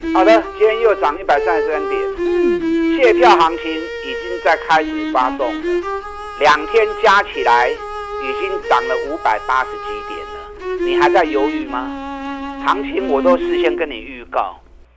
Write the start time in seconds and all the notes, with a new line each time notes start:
0.02 E4
0.42 G4
1.31 A4
1.71 G4
2.17 F4
2.60 E4
3.01 F4
3.46 A#4
4.72 D#4
5.16 C#4
5.41 D#4
5.62 F4
5.82 G4
6.01 G#4
7.33 A#4
7.76 G#4
8.63 A#4
9.06 G#4
10.60 F#4
10.78 F4
11.22 D#4
11.65 C#4
12.98 C4
13.38 F4